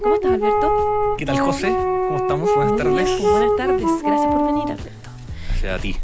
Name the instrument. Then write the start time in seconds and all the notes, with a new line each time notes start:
saxophone
0.00 G#4
0.19 F#4
0.37 G#4
1.23 C#4
1.59 F#4
2.40 G#4
2.79 F#4
3.19 G#4
3.61 F#4
3.79 E4
4.00 D4